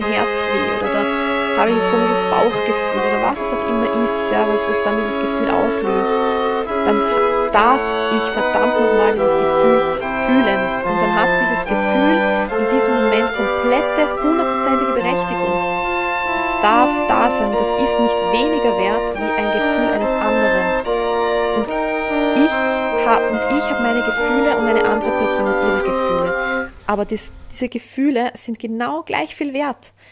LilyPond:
<<
  \new Staff \with { instrumentName = "oboe" } { \time 4/4 \tempo 4 = 72 dis''4 e''4 dis''2 | cis''2. dis''4 | e''4 fis''2 e''4 | g''4 a''4 g''4 f''4~ |
f''4 e''4 a''2~ | a''4 ais''2 g''4 | a''4 ais''4 g''2 | f''2 g''8 f''8 dis''8 f''8 | }
  \new Staff \with { instrumentName = "violin" } { \time 4/4 c''4 cis''2 c''4 | gis'2~ gis'8 a'4. | gis'4 cis''4 b'8 a'8 g'4 | c''2 b'4 c''4 |
d''4 c''2. | d''2. ais'4 | c''4 d''4 ais'4 c''4~ | c''4 ais'8 gis'8 g'2 | }
  \new Staff \with { instrumentName = "trombone" } { \time 4/4 gis'2 a'4 gis'8 fis'8 | e'2. fis'4 | e'2 dis'4 b4 | e'4 f'8 e'8 d'4 a'4 |
g'2 f'2~ | f'2. dis'4~ | dis'4 f'4 dis'2~ | dis'4 d'2 c'4 | }
  \new Staff \with { instrumentName = "bassoon" } { \time 4/4 gis4 cis'4 fis4 gis4 | cis2 cis'4 c'4 | cis'8 b8 a4 b4 e4 | c4 f4 g4 a4 |
b4 c'4 f4 f'8 e'8 | d'8 c'8 ais2 dis'8 d'8 | c'4 ais4 dis'8 d'8 c'8 ais8 | gis4 ais4 b4 c'4 | }
>>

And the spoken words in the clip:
Herz weh oder da habe ich ein komisches Bauchgefühl oder was es auch immer ist, ja, was, was dann dieses Gefühl auslöst, dann darf ich verdammt nochmal dieses Gefühl fühlen. Und dann hat dieses Gefühl in diesem Moment komplette, hundertprozentige Berechtigung. Das darf da sein und das ist nicht weniger wert wie ein Gefühl eines anderen. Und ich habe und ich habe meine Gefühle und eine andere Person hat ihre Gefühle. Aber das, diese Gefühle sind genau gleich viel wert.